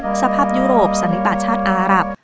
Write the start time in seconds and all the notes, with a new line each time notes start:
0.00 G3 A#3 A#4 D#5
1.09 C#5